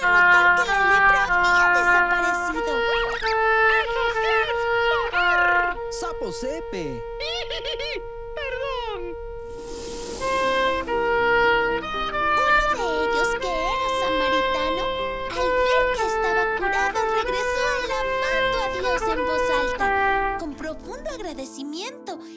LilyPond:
\new Staff \with { instrumentName = "oboe" } { \time 4/4 \tempo 4 = 94 f'4 g'4 f'2 | ais'4 a'4 ais'8 a'8 ais'4 | f'4 ais'2.~ | ais'1 |
c''4 ais'4. dis''8 d''4 | ais'4 c''2. | b'4 a'4 g'8 a'8 b'4 | c''4. b'16 a'16 b'4 g'4 | }